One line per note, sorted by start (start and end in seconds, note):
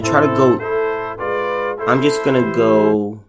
0.00 0.58 A2
0.00 0.61 C4
0.00 0.56 E4
0.00 0.58 A4
0.58 1.18 A3
0.58 1.18 E4
0.58 1.17 A4
0.58 1.18 C5
1.17 1.78 G#3
1.17 1.77 F4
1.17 1.77 B4
1.17 1.77 D5
1.77 2.37 A3
1.77 2.95 E4
1.77 2.38 A4
1.77 2.95 C5
2.38 2.95 E3
2.38 2.95 G4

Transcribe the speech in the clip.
to try to go, I'm just going to go,